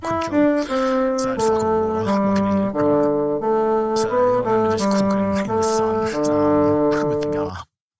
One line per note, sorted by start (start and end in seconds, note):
0.02 0.31 E4
0.31 0.65 D4
0.68 1.36 C4
1.36 2.04 A3
2.05 2.72 G3
2.72 3.40 D3
3.40 4.08 A3
4.08 4.43 B3
4.43 4.78 A3
4.78 5.46 G3
5.47 6.11 A3
6.11 7.48 D3